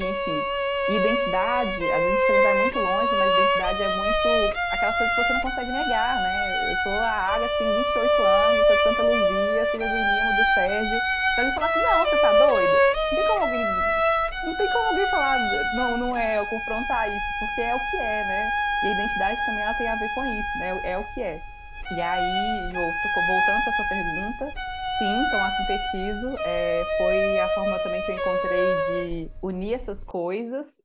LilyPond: \new Staff \with { instrumentName = "violin" } { \time 4/4 \tempo 4 = 66 cis''2 c''4 cis''4 | dis''4 f''4 fis''2 | d''2~ d''8. g''4 fis''16~ | fis''8. e''8 d''8 cis''8 dis''8 e''4 fis''16~ |
fis''4.~ fis''16 gis''2~ gis''16~ | gis''1 | fis''4 gis''2 fis''4~ | fis''4 dis''2 cis''4 | }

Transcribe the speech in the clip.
enfim. E identidade, às vezes a gente também vai muito longe, mas identidade é muito aquelas coisas que você não consegue negar, né? Eu sou a Agatha, tenho 28 anos, sou de Santa Luzia, filha do Nimo, do Sérgio. Se alguém falar assim, não, você tá doida? Não tem como alguém, não tem como alguém falar, não, não é, ou confrontar isso, porque é o que é, né? E a identidade também ela tem a ver com isso, né? É o que é. E aí, Jô, voltando para sua pergunta, Sim, então a Sintetizo é, foi a forma também que eu encontrei de unir essas coisas